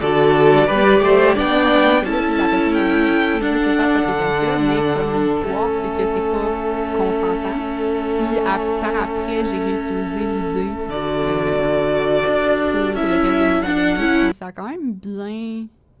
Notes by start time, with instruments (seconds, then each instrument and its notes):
0.00 cello D3, viola F#4, violin A4 D5
0.66 cello G3, viola G4, violin B4
1.00 cello A3, violin C5
1.34 cello B3, viola D4, violin D5 G5
2.03 cello C#4, viola E4, violin A4 A5
2.73 violin G5
3.40 viola D4, cello D4, violin F#5
4.05 cello D3
5.44 cello A3, viola C#4, violin E5
10.88 cello D3, viola F#4, violin D5
12.26 cello D4
12.93 cello C#4, viola E4, violin E5
13.62 viola D4, cello D4, violin F#5
13.96 cello C#4, viola E4